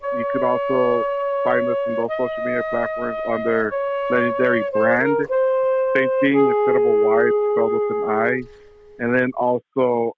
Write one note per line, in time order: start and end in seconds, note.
0.00 2.07 C#5
2.07 3.65 D#5
3.68 4.71 C#5
4.71 4.97 C5
5.00 5.26 A#4
5.28 6.30 C5
6.30 8.41 G#4